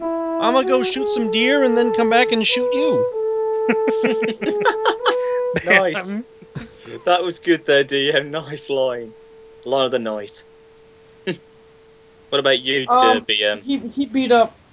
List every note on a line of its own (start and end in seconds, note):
0.00 0.61 E4
0.61 0.93 F#4
0.95 1.23 G#4
1.23 2.48 A4
2.49 3.11 B4
3.11 4.36 A4
4.39 4.70 G#4
4.70 4.99 A4
4.99 5.59 B4
5.59 13.72 A4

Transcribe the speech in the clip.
I'm going to go shoot some deer and then come back and shoot you. Nice. that was good there, DM. Nice line. Line of the night. What about you, Um, uh, BM? He he beat up